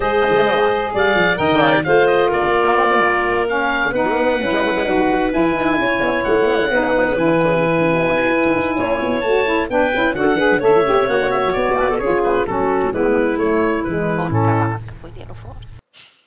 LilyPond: <<
  \new Staff \with { instrumentName = "oboe" } { \time 4/4 \tempo 4 = 130 dis''2 f''4 g''4 | f''8 dis''8 d''2~ d''8 f''8~ | f''8 fis''2. gis''8~ | gis''4. fis''2 gis''8~ |
gis''1 | a''4 g''4 fis''4 e''4 | fis''8 e''8 d''4 cis''8 b'8 a'4 | b'4 cis''4 b'4 a'4 | }
  \new Staff \with { instrumentName = "clarinet" } { \time 4/4 c''2 d''4 dis''8 d''8 | c''4 ais'2.~ | ais'8 b'2.~ b'8~ | b'8 cis''2 b'4.~ |
b'2. cis''4~ | cis''4 b'4 a'8 b'8 cis''4~ | cis''4. b'16 a'16 gis'4 fis'4 | e'1 | }
  \new Staff \with { instrumentName = "saxophone" } { \time 4/4 gis'2. ais'4 | f'2.~ f'8 cis'8~ | cis'8 dis'4 e'4 fis'4 e'8~ | e'2~ e'8 dis'4 e'8~ |
e'1 | fis'8 e'8 d'8 e'8 fis'8 gis'8 a'8 g'8 | fis'2 f'4 cis'4 | b4 a4 gis4 cis'4 | }
  \new Staff \with { instrumentName = "tuba" } { \time 4/4 gis2 g8 f8 dis4 | a4 ais2.~ | ais8 b4 cis'4 dis'4 e'8 | dis'8 cis'8 b8 a4 b4 e8~ |
e4. e'4 dis'8 cis'8 b8 | a4 b8 cis'8 d'4 a4 | ais4 b4 cis'4 fis4 | gis4 a4 e4 a,4 | }
>>